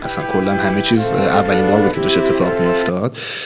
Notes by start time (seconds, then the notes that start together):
0.00 E4 G4 B4 G5
0.95 A3 C4 A4 F5
1.46 B3 D4
1.92 C4 E4 G4 E5
2.42 F4 A4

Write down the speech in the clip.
اصلا کلا همه چیز اولین بار بود که داشت اتفاق میافتاد.